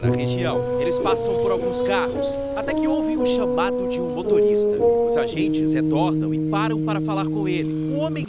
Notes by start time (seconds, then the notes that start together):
0.02 B2
0.51 B3
1.07 A#3
1.60 B3
2.14 C#4
2.68 D#4
3.17 B3
4.24 G#3
4.79 A#3
5.32 D#3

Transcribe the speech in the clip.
na região. Eles passam por alguns carros, até que ouvem o chamado de um motorista. Os agentes retornam e param para falar com ele. O homem